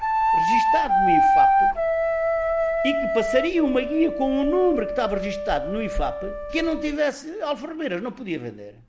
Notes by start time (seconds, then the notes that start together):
0.00 A5
0.87 G5
1.74 E5
3.49 D5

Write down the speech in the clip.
registado no IFAP e que passaria uma guia com o número que estava registado no IFAP, quem não tivesse alfarrobeiras não podia vender.